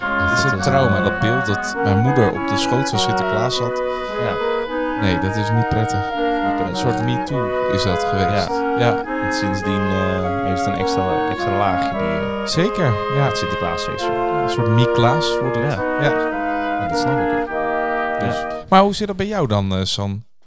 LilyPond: <<
  \new Staff \with { instrumentName = "flute" } { \time 4/4 \tempo 4 = 103 cis''2. fis''4 | gis''4 fis''8 e''8 dis''2 | gis''4. fis''4 f''4 fis''8 | gis''8 dis''4 f''4 fis''4 gis''8~ |
gis''4. f''4 fis''4 f''8~ | f''8 e''8 dis''2. | f''4 d''2 dis''4 | f''2 dis''2 | }
  \new Staff \with { instrumentName = "oboe" } { \time 4/4 f'4 fis'2~ fis'8 gis'8 | cis''8 b'8 ais'4 b'2~ | b'4 ais'2.~ | ais'8 b'2 ais'4 gis'8~ |
gis'8 c''4 cis''2~ cis''8~ | cis''4. c''2~ c''8~ | c''4 ais'4. gis'8 fis'4 | b'4 ais'8 gis'8 g'2 | }
  \new Staff \with { instrumentName = "clarinet" } { \time 4/4 gis4 ais8 gis8 ais8 b8 cis'8 dis'8 | e'4 fis'2 gis'4 | dis'2~ dis'8 d'4 dis'8~ | dis'8 fis'4 gis'4 cis'4 dis'8~ |
dis'8 gis'2 cis'8 dis'8 f'8 | cis'8 ais'4 gis'2~ gis'8 | f'2. dis'4~ | dis'4 d'4 ais2 | }
  \new Staff \with { instrumentName = "bassoon" } { \time 4/4 cis4 fis8 f8 fis8 gis8 ais8 b8 | cis'4 fis4 b4 gis8 ais8 | b8 cis'8 dis'4. ais8 gis8 fis8~ | fis8 b4 gis4 ais4 c'8~ |
c'8 gis4 cis'4 ais4 gis8~ | gis8 g4 gis2~ gis8 | a4 ais2 b8 ais8 | gis4 ais4 dis2 | }
>>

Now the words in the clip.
Het is dat een trauma, dat beeld dat mijn moeder op de schoot van Sinterklaas zat. ja, Nee, dat is niet prettig. Niet Een soort me-too is dat geweest. Ja. Ja, En sindsdien eh, heeft het een extra, extra laagje, die eh, zeker. Ja. het Sinterklaasfeest voor jou. ja, een soort me-Klaas wordt het. Ja. Ja. En dat snap ik, ja. Dus. Maar hoe zit dat bij jou dan, eh, San?